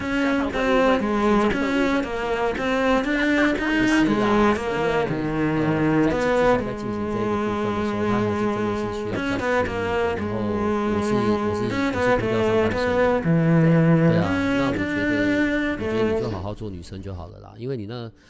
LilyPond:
\new Staff \with { instrumentName = "cello" } { \time 4/4 \tempo 4 = 118 cis'4 c'4 gis4 cis'4 | ais4 c'4 d'4 dis'4 | gis4 ais4 dis2 | b4 gis2.~ |
gis2 cis'8 b8 ais4 | gis2. cis'8 b8 | a4 b4 e2 | cis'4 d'2 a4 | }